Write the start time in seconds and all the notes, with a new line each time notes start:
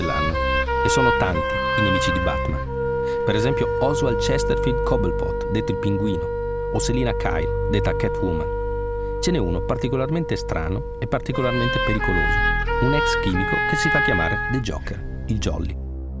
0.00 C#5
0.32 C5
0.66 A#4
1.33 C5
2.66 A#4
11.32 C5
11.98 G#4
12.66 A#4
13.33 G#4